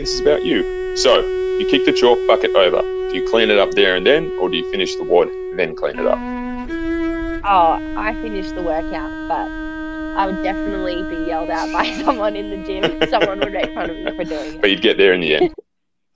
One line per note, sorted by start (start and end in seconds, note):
0.02 5.93 F#4
5.93 6.67 B3
6.68 7.42 E4
7.44 15.54 D#4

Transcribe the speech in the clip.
This is about you. So you kick the chalk bucket over. Do you clean it up there and then, or do you finish the WOD then clean it up? Oh, I finished the workout, but I would definitely be yelled at by someone in the gym. Someone would make fun of me for doing it. But you'd get there in the end.